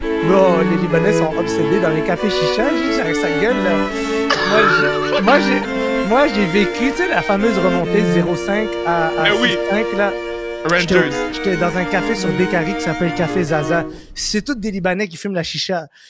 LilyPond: <<
  \new Staff \with { instrumentName = "violin" } { \time 4/4 \tempo 4 = 138 a'2 b'4 a'4~ | a'4 d''4 e''4 fis''4 | e''2 d''2 | g''4 f''2. |
g''4 f''4 dis''4 d''4~ | d''1~ | d''4 dis''8 f''8 fis''4 f''4 | fis''4 f''2 dis''4 | }
  \new Staff \with { instrumentName = "violin" } { \time 4/4 e'4 fis'4 gis'4 e'4~ | e'4 b'4. a'4. | b'4 a'2. | ais'4 c''4 ais'2~ |
ais'4 c''4 a'4 ais'4~ | ais'1~ | ais'4 fis'8 gis'8 ais'2~ | ais'2~ ais'8 gis'8 fis'4 | }
  \new Staff \with { instrumentName = "viola" } { \time 4/4 cis'4. d'4 e'8 cis'4~ | cis'4 fis'4 e'4 d'8 cis'8 | d'4 cis'4 fis'2 | d'4 c'4 d'8 dis'8 f'8 d'8 |
dis'4 c'4 f'2~ | f'1~ | f'4 dis'2 d'4 | dis'2 d'4 dis'4 | }
  \new Staff \with { instrumentName = "cello" } { \time 4/4 a8 gis8 fis4 e4 a,4 | a4 b4 cis'4 d'4 | g4 a4 d2 | g4 a4 ais8 c'8 d'8 ais8 |
dis'4 a4 f4 ais4~ | ais1~ | ais4 b4 ais8 gis8 ais8 gis8 | fis8 gis8 ais4 ais,4 dis4 | }
>>